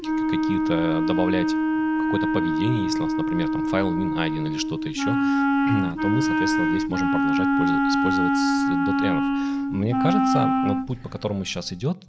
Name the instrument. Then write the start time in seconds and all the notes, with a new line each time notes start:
clarinet
0.00 D#4
4.94 C#4
5.94 D#4
6.89 C#4
9.88 C4